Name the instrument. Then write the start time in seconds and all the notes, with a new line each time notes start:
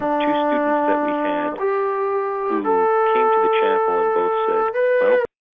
trombone
0.00 D4
1.59 G4
2.64 A4
4.73 B4